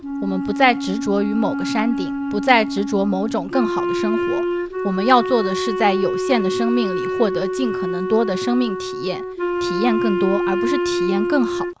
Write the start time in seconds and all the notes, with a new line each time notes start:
0.00 C#4
3.50 F4
4.69 F#4
9.37 F4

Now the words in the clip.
我们不再执着于某个山顶，不再执着某种更好的生活。我们要做的是在有限的生命里获得尽可能多的生命体验，体验更多，而不是体验更好。